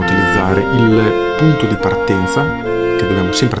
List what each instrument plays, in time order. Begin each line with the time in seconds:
0.00 tuba F3, viola C4, oboe A4, clarinet F5
0.47 tuba G3, oboe A#4
0.87 tuba A3, viola F4, oboe C5
1.36 viola D#4
1.76 tuba A#3, viola C#4, oboe A#4
2.61 tuba A3, viola F4, oboe C5
3.09 viola D#4